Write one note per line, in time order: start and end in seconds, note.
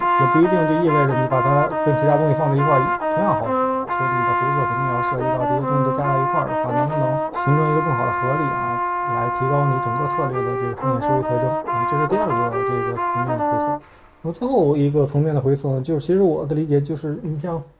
0.00 0.43 F4
0.43 0.86 D#4
0.88 1.09 F4
1.09 1.30 D#4
1.30 1.71 F4
1.71 2.57 D#4
2.58 3.00 F4
3.00 3.43 D#4
3.44 3.87 C4
3.88 5.18 F4
5.20 5.40 D#4
5.40 5.61 D4
5.61 6.03 C4
6.03 6.46 F4
6.46 6.68 D#4
6.69 6.88 D4
6.88 7.32 D#4
7.34 10.32 F4
10.32 10.76 G4
10.81 11.00 C4
11.00 11.21 D4
11.21 11.64 D#4
11.66 12.09 F4
12.11 12.29 D#4
12.29 12.50 F4
12.52 12.95 G4
12.96 13.27 F4
13.27 13.37 D#4
13.37 13.80 D4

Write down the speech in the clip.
也不一定就意味着你把它跟其他东西放在一块儿同样好使啊。所以你的回测肯定要涉及到这些东西都加在一块儿的话，能不能形成一个更好的合力啊，来提高你整个策略的这个风险收益特征啊？这是第二个这个层面的回测。那么最后一个层面的回测呢，就是其实我的理解就是，你像。